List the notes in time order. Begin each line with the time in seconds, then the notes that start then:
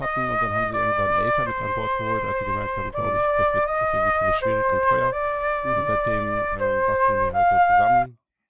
0.00 D#5
0.73 D5
1.46 C5
2.93 D5
3.66 D#5
4.41 C5
5.12 D5
6.59 C5
7.32 F5